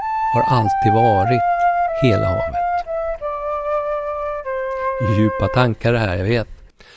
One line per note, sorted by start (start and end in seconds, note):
0.00 0.63 A5
0.63 1.24 G5
1.24 1.87 F5
1.87 2.50 E5
2.51 2.83 F5
2.86 3.17 E5
3.20 4.44 D5
4.44 5.70 C5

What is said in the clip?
har alltid varit hela havet. Djupa tankar det här, jag vet.